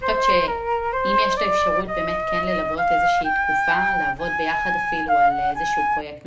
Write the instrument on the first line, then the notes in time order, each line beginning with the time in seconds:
flute
0.01 C5
0.47 A#4
0.92 C5
1.36 D5
1.86 D#5
2.77 F5
3.23 G5
4.18 G#5
5.08 F5
5.30 F#5
5.54 G#5